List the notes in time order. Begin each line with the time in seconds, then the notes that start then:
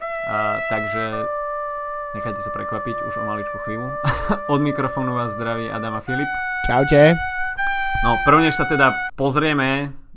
0.00 E5
1.11 D5
6.07 F#5
7.57 G5
8.34 F#5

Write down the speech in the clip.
Uh, takže nechajte sa prekvapiť už o maličku chvíľu. Od mikrofónu vás zdraví Adam a Filip. Čaute. No, prv než sa teda pozrieme